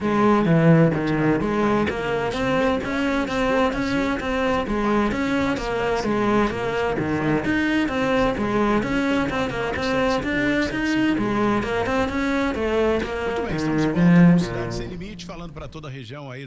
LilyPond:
\new Staff \with { instrumentName = "cello" } { \time 4/4 \tempo 4 = 129 gis4 e4 dis4 gis4 | ais4 c'4 cis'4 c'4 | cis'4 c'4 gis4 cis'4 | ais4 gis4 ais4 dis4 |
dis'4 c'4 gis4 cis'4 | c'8 ais8 c'4 d'4 dis'4 | gis4 ais8 c'8 cis'4 a4 | ais4 dis4 f4 ais,4 | }